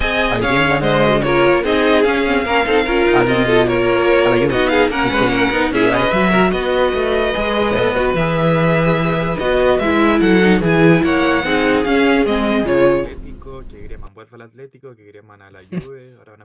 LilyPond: <<
  \new Staff \with { instrumentName = "violin" } { \time 4/4 \tempo 4 = 147 gis''4 f''4 dis''4 cis''4 | dis''4 f''2. | dis''4 cis''2 dis''8 f''8 | fis''2 e''8 dis''8 e''4 |
dis''1 | e''2. dis''4 | e''4 fis''4 gis''4 fis''4~ | fis''4 f''4 dis''4 cis''4 | }
  \new Staff \with { instrumentName = "violin" } { \time 4/4 dis''4 cis''4 c''4 ais'4 | gis'2 ais'8 a'8 ais'4~ | ais'8 a'8 ais'2 fis'8 gis'8 | ais'8 b'8 ais'4 gis'8 b'4 ais'8 |
b'1~ | b'1~ | b'4 a'4 gis'4 cis''4 | gis'1 | }
  \new Staff \with { instrumentName = "viola" } { \time 4/4 gis'2~ gis'8 fis'8 f'4 | dis'4 cis'8 c'8 cis'8 dis'8 f'4 | c'8 f'2~ f'8 dis'4 | cis'4. dis'8 e'8 gis'8 fis'4~ |
fis'2 gis'4 a'8 fis'8 | gis'2. fis'4 | e'4. dis'8 e'2 | dis'4 cis'4 c'4 f'4 | }
  \new Staff \with { instrumentName = "cello" } { \time 4/4 c'4 cis'4 gis4 ais4 | c'4 cis'4 ais8 c'8 cis'8 dis'8 | f'4 ais2 b4 | ais8 gis8 ais8 b8 cis'4 fis4 |
b4 a4 gis4 b4 | e2. b4 | gis4 fis4 e4 ais4 | c'4 cis'4 gis4 cis4 | }
>>